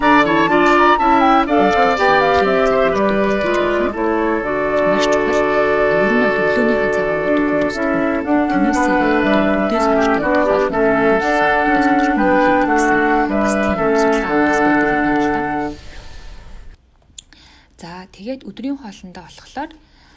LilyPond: <<
  \new Staff \with { instrumentName = "flute" } { \time 4/4 \tempo 4 = 122 ais''8 a''4 ais''8 a''8 g''8 f''4 | g''8 f''8 e''4 d''2 | cis''4 d''2.~ | d''2.~ d''8. e''16~ |
e''8. fis''2 e''4~ e''16~ | e''8. d''4 e''4 fis''4~ fis''16~ | fis''8. g''4 fis''4~ fis''16 e''4~ | e''4 fis''2. | }
  \new Staff \with { instrumentName = "oboe" } { \time 4/4 d''8 cis''8 d''4 e''4 d''4~ | d''4. c''8 b'2 | a'1~ | a'1~ |
a'4.~ a'16 b'2 a'16~ | a'16 g'8 fis'8 d'8 a'2~ a'16~ | a'8. b'4 fis'4~ fis'16 b'4 | a'1 | }
  \new Staff \with { instrumentName = "clarinet" } { \time 4/4 d'8 e'8 f'4 e'4 a'4 | g'2. f'4 | e'4 fis'2.~ | fis'2.~ fis'8. e'16~ |
e'8. d'2. cis'16~ | cis'8. d'8 g'8 cis'4 d'4~ d'16~ | d'1 | cis'4 d'2. | }
  \new Staff \with { instrumentName = "bassoon" } { \time 4/4 d4 d'4 cis'4 d'8 c'8 | b4 c'4 g4 gis4 | a4 d2.~ | d2~ d8. d'4 cis'16~ |
cis'8. d'8 cis'8 b8 a8 g4 a16~ | a8. b4 a4 d'4 cis'16~ | cis'8. b4 a4~ a16 g4 | a4 d2. | }
>>